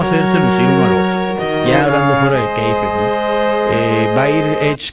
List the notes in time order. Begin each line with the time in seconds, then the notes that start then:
0.00 F#3 F#4 A#4 C#5
1.38 D#3 D#5
1.64 C5
1.83 C#3 G#4 C#5 F5
2.32 G#3 C5 D#5